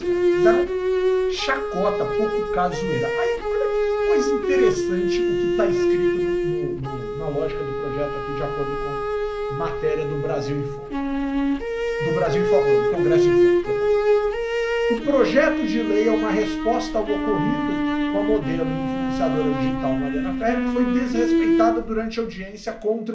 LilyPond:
\new Staff \with { instrumentName = "viola" } { \time 4/4 \tempo 4 = 88 f'4 fis'4 gis'2 | ais'4 gis'4. fis'8 f'4~ | f'2 gis'2~ | gis'1 |
cis'4 ais'4 gis'4 f'4 | gis'4 ais'4 dis'2~ | dis'4 d'2 c'4~ | c'2 b4 e'4 | }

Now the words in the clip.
cara, fizeram chacota, pouco casoeira. Aí, olha que coisa interessante o que está escrito no, no, no, na lógica do projeto aqui, de acordo com matéria do Brasil em Foco. Do Brasil em Foco, não, do Congresso em Foco, perdão. O projeto de lei é uma resposta ao ocorrido com a modelo e influenciadora digital Mariana Ferreira, que foi desrespeitada durante audiência contra